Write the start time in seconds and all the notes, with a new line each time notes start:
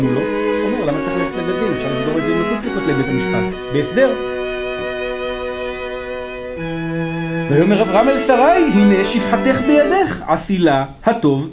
0.00 G#3 D#4 G#4 B4
0.87 A#3 C#4 F#4 C#5
1.30 B3 D#5
1.78 A3
2.16 G#3 G#4 E5
2.63 A#3 C#4 F#4 F#5
3.07 F#3 F#4 A#4
3.51 B3 B4 D#5
6.55 E3 E4 G#5
7.83 C#4 A4 E5
8.28 D4 F#5
8.51 C#4
8.72 B3 B4
8.94 A3
9.15 G3 E5
9.59 A3 C#4 A4
9.81 G4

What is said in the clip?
מולו, אומר למה צריך ללכת לבית דין, אפשר לסגור את זה מחוץ לכותלי בית המשפט, בהסדר. ויאמר אברהם אל שרי, הנה שפחתך בידך, עשי לה הטוב